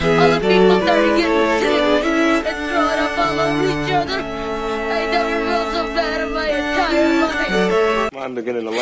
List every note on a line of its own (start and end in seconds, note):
0.00 0.40 E3
0.00 0.40 B3
0.00 0.40 G#4
0.00 0.39 E5
0.40 0.81 F#3
0.40 0.80 F#4
0.40 0.80 A4
0.40 1.21 D5
0.80 1.22 G#3
0.80 1.61 E4
0.80 1.20 B4
1.21 1.63 A3
1.21 1.82 A4
1.21 1.61 C#5
1.62 2.02 B3
1.62 2.02 D4
1.62 2.02 D5
1.83 2.02 G#4
2.02 2.43 C#4
2.02 2.43 E4
2.02 7.49 A4
2.02 2.43 E5
2.43 4.04 D4
2.43 3.24 D4
2.43 4.06 F#5
3.24 4.05 D3
4.04 6.48 A3
4.04 6.47 C#4
4.04 6.48 E5
6.48 6.88 D4
6.48 6.87 D4
6.48 6.89 F#5
6.87 7.28 C#4
6.87 7.28 E4
6.87 7.29 A5
7.28 7.48 D4
7.28 7.50 D4
7.28 7.70 F#5
7.48 7.68 F#3
7.48 7.91 A4
7.48 7.69 D5
7.69 8.09 A3
7.69 8.09 C#5
7.69 8.09 E5
7.94 8.09 G4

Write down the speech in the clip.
All the people started getting sick and throwing up all over each other. I never felt so bad in my entire life. I'm beginning to